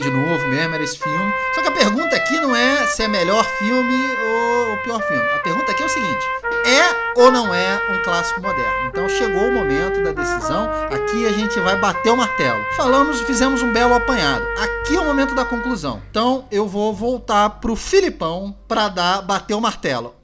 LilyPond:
\new Staff \with { instrumentName = "trumpet" } { \time 4/4 \tempo 4 = 121 b'2 c''2 | e''4 d''4 c''2~ | c''2 d''4 c''4~ | c''4 ais'4. a'8 ais'4~ |
ais'4 c''4 g'2~ | g'8 f'8 dis'4 gis'4 ais'4 | c''2 ais'2~ | ais'1 | }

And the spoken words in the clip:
de novo mesmo, era esse filme. Só que a pergunta aqui não é se é melhor filme ou o pior filme. A pergunta aqui é o seguinte: é ou não é um clássico moderno? Então chegou o momento da decisão. Aqui a gente vai bater o martelo. Falamos, fizemos um belo apanhado. Aqui é o momento da conclusão. Então eu vou voltar pro Filipão pra dar bater o martelo.